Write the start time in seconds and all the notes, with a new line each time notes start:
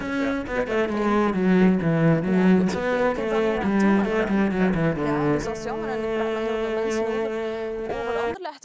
0.00 C#4
0.46 B3
0.67 A3
0.88 G#3
1.33 F#3
1.82 E3
2.22 F#3
2.73 B3
3.16 A3
3.63 G3
4.05 A3
4.28 G3
4.51 F#3
4.74 E3
4.96 D3
5.42 A3
7.90 A#3